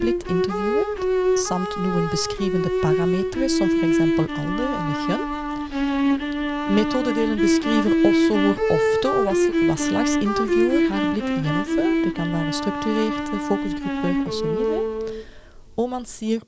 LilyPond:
\new Staff \with { instrumentName = "viola" } { \time 4/4 \tempo 4 = 126 f'8 fis'8 gis'4 fis'4 gis'4~ | gis'4 fis'2 e'4~ | e'4 d'2. | cis'4 d'2~ d'8 e'8 |
d'8 e'4 d'8 a'4 g'8 f'8 | e'8 d'4 g'8 f'8 e'8 d'8 c'8 | d'8 e'4 d'2~ d'8~ | d'4 cis'4 a2 | }